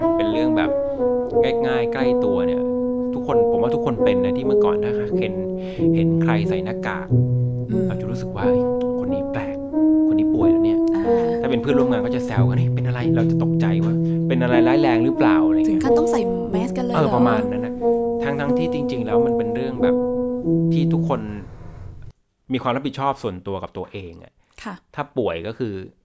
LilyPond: \new Staff \with { instrumentName = "tuba" } { \time 4/4 \tempo 4 = 91 e'8 dis'8 cis'8 b8 ais4 b4~ | b4 ais4 b8. gis4 fis16~ | fis8. e4 fis4 b,4 fis16~ | fis8. b4 cis'4 dis'4 e'16~ |
e'8. ais4 b4 b,4 e16~ | e2 e'4 dis'4 | ais4 fis4 b4 ais4 | b4 ais4 b4 e4 | }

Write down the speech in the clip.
เป็นเรื่องแบบง่ายๆ ใกล้ตัวเนี่ยทุกคนผมว่าทุกคนเป็นนะที่เมื่อก่อนถ้าเคนเห็นใครใส่หน้ากากเราจะรู้สึกว่าคนนี้แปลกคนนี้ป่วยแล้วเนี่ยถ้าเป็นเพื่อนร่วมงานก็จะแซวกันนี่เป็นอะไรเราจะตกใจว่าเป็นอะไรร้ายแรงหรือเปล่าอะไรเงี้ยถึงขั้นต้องใส่แมสกันเลยเออประมาณนั้นนะทั้งทั้งที่จริง ๆ แล้วมันเป็นเรื่องแบบที่ทุกคนมีความรับผิดชอบส่วนตัวกับตัวเองอะ่ะ ถ้าป่วยก็คือ